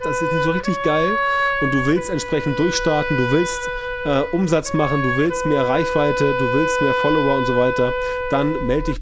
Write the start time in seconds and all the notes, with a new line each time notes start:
0.00 B4
0.63 C#5
1.95 B4
4.64 C#5
5.29 B4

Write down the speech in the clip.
das ist nicht so richtig geil und du willst entsprechend durchstarten, du willst äh, Umsatz machen, du willst mehr Reichweite, du willst mehr Follower und so weiter, dann melde dich